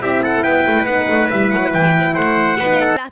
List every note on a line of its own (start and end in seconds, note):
0.00 0.43 C4
0.00 0.87 E4
0.00 0.22 G4
0.00 0.22 E5
0.22 0.42 A4
0.22 0.43 F#5
0.42 0.65 B3
0.42 2.14 B4
0.42 0.85 G5
0.66 0.85 A3
0.85 1.07 B3
0.85 1.29 D#4
0.85 1.28 F#5
1.09 1.30 A3
1.30 1.53 G3
1.30 2.58 E4
1.30 1.50 E5
1.50 1.74 F#3
1.50 1.72 F#5
1.73 2.16 E3
1.73 2.14 G5
2.14 2.59 A3
2.14 2.57 C5
2.14 2.97 F#5
2.59 2.97 B3
2.59 2.97 D#4
2.59 2.80 B4
2.80 2.97 A4